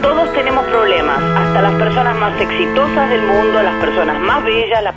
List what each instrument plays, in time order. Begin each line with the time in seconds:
0.00 double bass G#3, cello B3, trumpet E4, oboe E5
0.60 trumpet F#4
1.16 double bass E3, cello E4, trumpet G#4
2.29 double bass A3, trumpet A4, oboe C5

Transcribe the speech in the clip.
Todos tenemos problemas, hasta las personas más exitosas del mundo, las personas más bellas, las